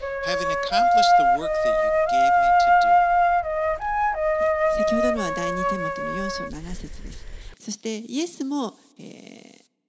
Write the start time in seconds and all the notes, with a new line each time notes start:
0.00 C#5
0.69 F5
1.39 D#5
2.06 F5
3.42 D#5
3.79 G#5
4.14 D#5
5.15 C#5